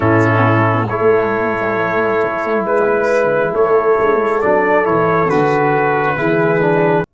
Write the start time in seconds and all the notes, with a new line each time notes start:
0.00 A2 C#4 E4 A4
0.87 A3 E4 A4 C#5
2.64 G#3 B4
3.52 A3 A4 C#5
3.99 G#3
4.41 F#3 D4 D5
4.84 E3 E4 C#5
5.28 D3 F#4 B4
6.16 E3 E4 G#4
6.60 D4